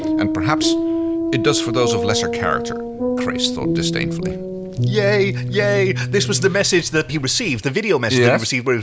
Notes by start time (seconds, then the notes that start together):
0.00 D#4
0.61 E4
1.79 A#3
2.98 B3
3.61 E3
4.19 F#3
4.76 B2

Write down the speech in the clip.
And perhaps it does for those of lesser character, Crace thought disdainfully. Yay, yay. This was the message that he received, the video message that he received where he